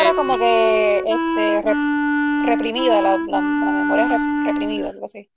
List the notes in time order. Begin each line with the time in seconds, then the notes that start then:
0.00 F#4
1.07 E4
1.62 D4
2.74 E4
3.29 D4